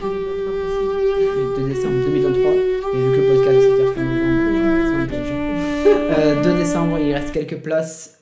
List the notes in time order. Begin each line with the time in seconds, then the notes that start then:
0.00 G4
1.71 F#4
2.81 G4
3.95 E4
5.09 D4